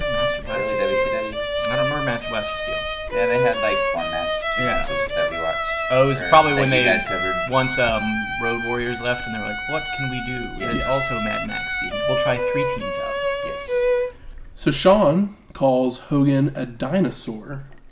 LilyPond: \new Staff \with { instrumentName = "violin" } { \time 4/4 \tempo 4 = 136 d''4 c''2 d''4~ | d''4 dis''2 b'4 | cis''4 dis''4 e''4 cis''8 d''8 | e''2 fis''4 g''4 |
e''4 fis''4 g''2 | fis''1 | e''2 fis''4 d''4 | b'4 cis''2 b'4 | }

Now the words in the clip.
WCW? Master Blaster early Steel. WCW. I don't remember Master Blaster Steel. Yeah, they had like one match, two Yeah. matches that we watched. Oh, it was probably when they guys covered. once um, Road Warriors left, and they were like, "What can we do?" Yes. It's also Mad Max themed. We'll try three teams out. Yes. So Shawn calls Hogan a dinosaur,